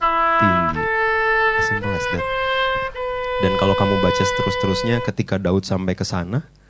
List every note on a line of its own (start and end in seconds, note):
0.00 0.74 E4
0.75 1.81 A4
1.81 2.17 B4
2.17 2.90 C5
2.94 5.10 B4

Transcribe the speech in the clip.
tinggi. As simple as that. Dan kalau kamu baca terus-terusnya ketika Daud sampai ke sana,